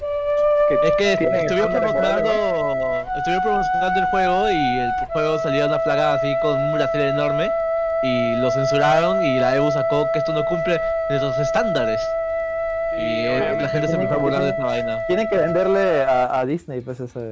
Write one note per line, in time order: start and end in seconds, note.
0.00 1.02 D5
1.02 3.03 E5
3.03 5.06 F#5
5.08 16.26 E5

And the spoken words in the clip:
Que Es que estuvieron promocionando, estuvieron promocionando el juego y el juego salía una plaga así con un brasil enorme y lo censuraron y la Evo sacó que esto no cumple esos estándares. Sí, y eh, obviamente. la gente se empezó a burlar de esta vaina. Tienen que venderle a, a Disney, pues ese.